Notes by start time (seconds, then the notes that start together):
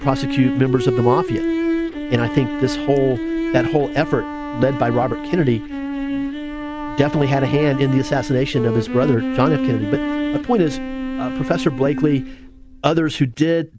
0.00 C#4
0.65 F#4
1.27 E4
1.93 D4
3.15 E4
3.81 D4
5.69 C#4
6.32 D4
8.53 A3
8.87 B3
9.17 C4
9.80 D4
10.44 C4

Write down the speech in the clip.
prosecute members of the mafia. And I think this whole that whole effort, led by Robert Kennedy, definitely had a hand in the assassination of his brother, John F. Kennedy. But my point is, uh, Professor Blakely, others who did